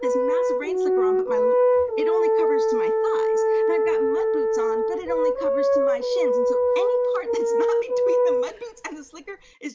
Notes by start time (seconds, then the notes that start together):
0.00 B4
0.63 F#4
1.25 B4
1.88 A4
5.06 B4
5.35 C#5
5.99 B4
7.25 A#4
7.88 B4